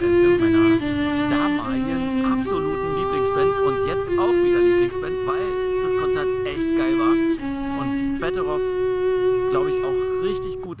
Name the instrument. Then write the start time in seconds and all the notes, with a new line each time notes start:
viola
0.00 F4
0.39 E4
0.80 D4
1.64 C4
2.45 G4
4.07 F4
4.90 F#4
6.55 E4
7.38 C#4
8.20 F#4